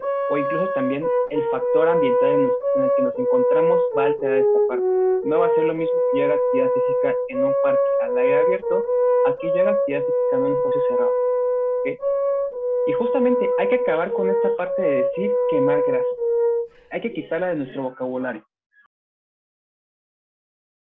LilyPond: \new Staff \with { instrumentName = "horn" } { \time 4/4 \tempo 4 = 115 cis''2 b'8 ais'8 b'4~ | b'4 cis''4 b'4. a'8 | gis'4 fis'4 ais'4 b'4~ | b'2 cis''4. b'8~ |
b'8 ais'8 b'4 cis''4 b'4~ | b'2. cis''4 | b'2. ais'4 | cis''4 b'2 ais'4 | }